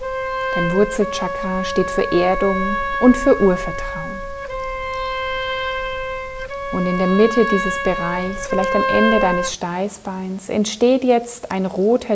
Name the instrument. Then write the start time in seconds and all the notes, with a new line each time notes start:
oboe
0.00 C5
0.99 C#5
4.48 C5
6.48 C#5
8.48 C5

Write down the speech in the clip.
Dein Wurzelchakra steht für Erdung und für Urvertrauen. Und in der Mitte dieses Bereichs, vielleicht am Ende deines Steißbeins, entsteht jetzt ein roter